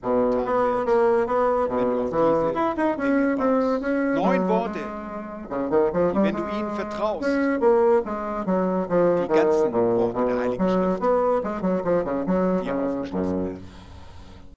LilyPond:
\new Staff \with { instrumentName = "bassoon" } { \time 4/4 \tempo 4 = 142 b,4 b4 ais4 b4 | b,4 e4 e'8 dis'8 cis'4 | c'4 cis'4 fis4 gis4~ | gis4 cis8 dis8 f8 g8 gis4~ |
gis4 cis'4 ais4 gis4 | fis4 f4 dis4 ais,4 | b,4 fis4 b4 gis8 fis8 | f8 cis8 fis4 cis4 fis,4 | }